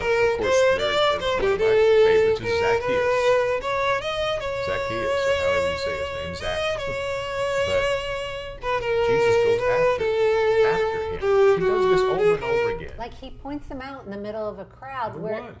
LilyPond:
\new Staff \with { instrumentName = "violin" } { \time 4/4 \tempo 4 = 150 ais'4 c''4 d''4 c''8 g'8 | a'2 ais'4 b'4~ | b'4 cis''4 dis''4 cis''4~ | cis''1 |
dis''4 cis''2.~ | cis''4. b'8 ais'2 | b'4 a'2. | g'4 fis'4. gis'8 ais'4 | }